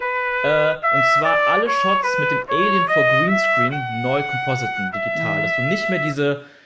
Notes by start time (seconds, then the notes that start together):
0.00 B4
0.82 E5
1.23 D5
1.66 C#5
2.02 B4
2.48 C#5
2.87 D#5
3.28 E5
3.71 F#5
4.92 E5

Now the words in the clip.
Äh, und zwar alle Shots mit dem Alien vor Greenscreen neu compositen, digital. Dass du nicht mehr diese